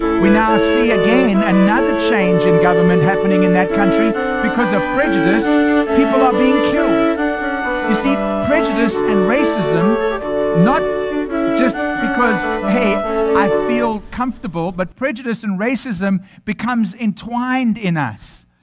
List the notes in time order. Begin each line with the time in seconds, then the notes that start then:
0.00 A2 C#4 E4 A4
0.22 D4 B4
0.43 A3 E4 A4 C#5
0.86 G#3 F#4 D5
1.08 F#3
1.31 G#3 E4 B4 E5
1.50 D5
1.73 A3 A4 C#5
2.16 D3 F#4 D5
3.27 D4
3.68 C#4 E4 E5
4.13 C4 D4 F#5
4.56 B3 B4 G5
5.00 C#4 E4 A4
5.40 D4 F#5
5.86 A3 C#4 E5
6.27 B3 D4 D5
6.74 C#4 E4 E5
7.16 D4 F#5
7.40 C#4
7.63 B3 B4
7.81 A3
8.02 G3 E5
8.48 A3 C#4 A4
8.90 D3 F#4 D5
9.35 A3 E4
9.57 F#4
9.76 G4 C#5
10.00 A4
10.10 G4
10.18 D3 F#4 D5
11.10 D4
11.27 C#4 E4 E5
11.72 D4 F#5
11.96 C#4
12.17 B3 B4
12.41 A3
12.60 G3 E5
13.02 A3 C#4 A4
13.25 D5
13.48 D3 F#4